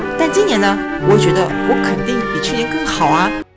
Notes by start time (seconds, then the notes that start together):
0.00 B3 D4 G4 B4
0.27 C4
0.50 D4 A4
0.74 F#4 G4
0.89 E4
0.99 D3 F#4 A4
1.25 C4
1.47 G3 A#3 D4 G4
1.95 G4 A#4 D5
2.24 F4
2.46 D#3 D#4 G5
2.94 G#3 C5 G#5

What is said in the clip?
但今年呢，我觉得我肯定比去年更好啊。